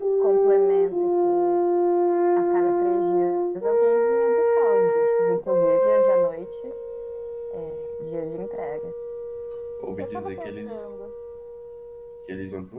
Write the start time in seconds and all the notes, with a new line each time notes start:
0.00 G4
0.91 F4
3.61 A#4
5.45 C5
6.33 A#4